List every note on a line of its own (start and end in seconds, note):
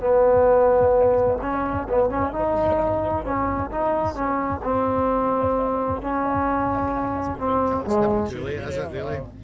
0.00 1.38 B3
1.41 1.87 C#4
1.88 2.09 B3
2.09 2.32 C#4
2.32 3.24 D#4
3.24 3.70 C#4
3.71 4.14 D#4
4.14 4.60 C#4
4.63 6.01 C4
6.01 7.38 C#4
7.38 7.84 C4
7.86 8.32 G#3